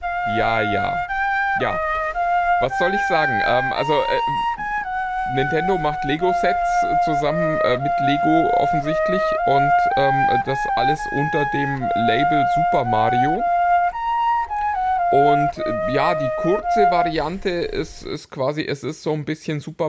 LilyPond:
\new Staff \with { instrumentName = "flute" } { \time 4/4 \tempo 4 = 112 f''2 g''4 dis''4 | f''4 g''2 ais''4~ | ais''8 gis''8 fis''2~ fis''8 f''8~ | f''4. dis''4 f''4.~ |
f''8 dis''4 f''4 g''4 gis''8 | g''8 gis''4. f''2 | fis''4 f''4 ais''4 gis''8 fis''8 | f''4 dis''2 f''4 | }